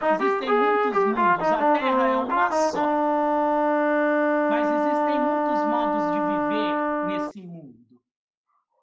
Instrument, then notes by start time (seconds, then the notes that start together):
trombone
0.01 D#4
0.19 G4
0.47 G#4
0.92 G4
1.16 F4
1.39 D#4
1.58 D4
1.80 C4
2.30 F4
2.50 D#4
2.75 D4